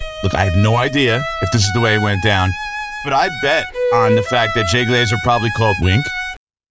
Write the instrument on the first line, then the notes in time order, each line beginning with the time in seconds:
violin
0.00 D#5
1.05 E5
1.60 F#5
2.12 G#5
3.18 F#5
3.73 B4
4.25 E5
4.76 F#5
5.30 G#5
5.82 F#5